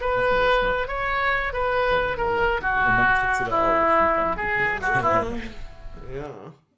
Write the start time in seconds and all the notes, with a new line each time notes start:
0.00 B4
0.87 C#5
1.52 B4
2.17 A#4
2.61 F#4
3.49 E4
4.36 G#4
4.81 F#4
5.02 E4